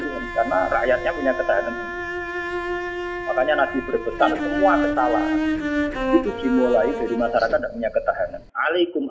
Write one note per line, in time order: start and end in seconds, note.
0.00 4.20 F4
4.20 4.36 D#4
4.38 4.97 D4
4.97 5.59 D#4
5.59 5.91 D4
5.94 6.24 C4
6.24 7.49 A#3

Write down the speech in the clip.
Tuhan karena rakyatnya punya ketahanan sendiri. Makanya Nabi berpesan semua kesalahan itu dimulai dari masyarakat tidak punya ketahanan. Alaikum